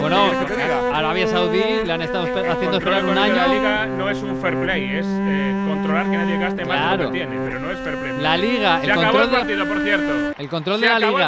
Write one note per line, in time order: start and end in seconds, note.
0.00 0.47 C4
0.48 0.95 B3
0.95 1.86 A3
1.86 2.80 B3
2.83 3.75 C4
3.75 4.69 C3
4.70 6.57 G3
6.57 7.51 C3
7.51 9.39 C4
9.40 10.33 D4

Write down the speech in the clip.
bueno, ¿Qué quieres que te a- diga? Arabia Saudí le han estado espe- El haciendo control esperar un económico de año. la liga no es un fair play, es eh, controlar que nadie gaste más de lo Claro. que tiene, pero no es fair play. La liga, Se el acabó control el de- partido, por cierto. El control Se de la acabó liga.